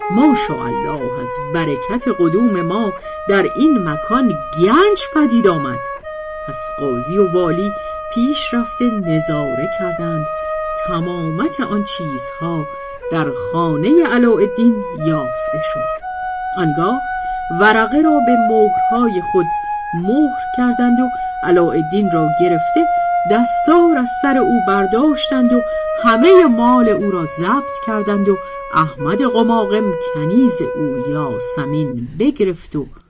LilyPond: \new Staff \with { instrumentName = "flute" } { \time 4/4 \tempo 4 = 60 gis'8 ais'8 b'4 cis''4 dis''4~ | dis''4 cis''4 dis''2~ | dis''4 e''4 dis''4 cis''4~ | cis''4 b'2 dis''4 |
fis''2 f''8 fis''8 gis''4 | fis''2 f''2 | fis''4 dis''4 e''8 dis''8 cis''4~ | cis''4 b'2. | }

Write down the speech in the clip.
الله از برکت قدوم ما در این مکان گنج پدید آمد. پس قاضی و والی پیش رفته نظاره کردند. تمامت آن چیزها در خانه علاءالدین یافته شد. آنگاه ورقه را به مهرهای خود مهر کردند و علاءالدین را گرفته دستار از سر او برداشتند و همه مال او را ضبط کردند و احمد قماقم کنیز او یا سمین بگرفت و